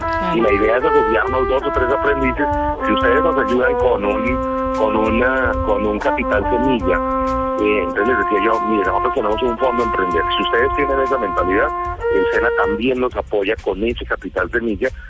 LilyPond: \new Staff \with { instrumentName = "trombone" } { \time 4/4 \tempo 4 = 150 e'4 g'4 a'4 g'4 | e'2 d'4 c'4~ | c'4 b4 c'2~ | c'2. d'8 c'8 |
d'4 c'2. | f'2. e'4 | f'1~ | f'2 ais'2 | }